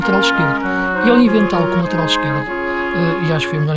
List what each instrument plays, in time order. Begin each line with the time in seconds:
0.00 bassoon A#3, clarinet C#4, oboe F4, flute A#4
0.32 bassoon G#3
0.61 bassoon F#3, oboe F#4
0.92 clarinet D#4, flute C5
1.21 bassoon F3, clarinet F4, oboe G#4, flute C#5
1.52 bassoon F#3, oboe A#4
1.82 bassoon G#3, clarinet D#4, oboe G#4, flute C5
2.44 bassoon C#3, clarinet F4, flute C#5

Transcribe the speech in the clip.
lateral esquerdo. E ao inventá-lo como lateral esquerdo, uh, e acho que foi a melhor